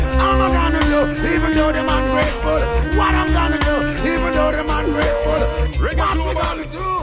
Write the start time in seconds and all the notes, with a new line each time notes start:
0.03 C4
0.59 D4
1.15 D#4
1.70 C4
2.27 A#3
2.83 D#4
3.39 D4
3.96 C4
4.53 A#3